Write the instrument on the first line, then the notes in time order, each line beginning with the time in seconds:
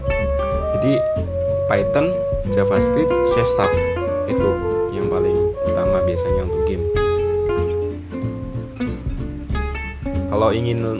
horn
0.00 C#5
0.60 D#5
1.24 C#5
2.46 B4
3.99 C#5
4.28 B4
4.61 A4
4.94 G#4
5.54 C#5
6.14 B4
6.46 A4
6.74 G#4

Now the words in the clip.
Jadi Python, JavaScript, C Sharp. Itu yang paling utama biasanya untuk game. kalau ingin